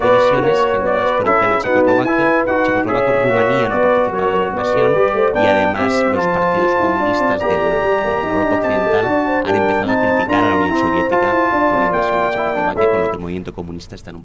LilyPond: <<
  \new Staff \with { instrumentName = "trumpet" } { \time 4/4 \tempo 4 = 146 d''4 cis''4 d''4 e''4 | fis''8 a''8 gis''4 fis''4 e''4~ | e''4 d''4 cis''4 d''4~ | d''4 g''4 e''4 a''4~ |
a''2 ais''2~ | ais''4 a''2 g''4 | a''4 ais''2 a''4~ | a''4 g''2 e''4 | }
  \new Staff \with { instrumentName = "horn" } { \time 4/4 b'4 cis''4. b'8 a'8 gis'8 | fis'4 b'2 cis''4~ | cis''4 b'4 ais'4 b'4~ | b'8 c''8 d''4 c''2~ |
c''4 d''2. | dis''2 d''8 c''8 ais'4 | c''4 ais'4 c''2 | d''2. cis''4 | }
  \new Staff \with { instrumentName = "trombone" } { \time 4/4 fis'2. e'4 | b4 e'4 fis'4 gis'4 | fis'1 | g'4 d'4 g'4 f'4~ |
f'2 g'2~ | g'2 fis'4 d'4 | dis'4 f'4 c'4 f'4~ | f'2 e'8 d'8 e'4 | }
  \new Staff \with { instrumentName = "tuba" } { \time 4/4 b4 ais4 b4 cis'4 | dis'4 e'4 dis'4 cis'4 | ais4 b4 fis4 b8 a8 | g8 a8 b4 c'4 f4 |
f'8 e'8 d'8 c'8 ais8 a8 g8 ais8 | dis'8 d'8 c'8 a8 d'4 g4 | c'4 d'4 e'4 f'8 e'8 | d'8 c'8 ais2 a4 | }
>>